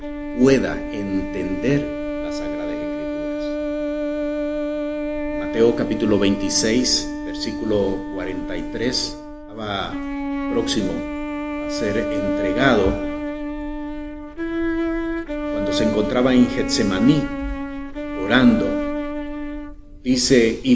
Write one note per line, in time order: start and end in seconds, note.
0.00 9.85 D4
9.90 10.77 C#4
10.77 14.36 D4
14.36 15.26 E4
15.27 16.14 D4
16.14 17.93 C#4
17.94 19.73 D4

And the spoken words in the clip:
pueda entender las Sagradas Escrituras. Mateo capítulo 26, versículo 43, estaba próximo a ser entregado cuando se encontraba en Getsemaní orando. Dice, y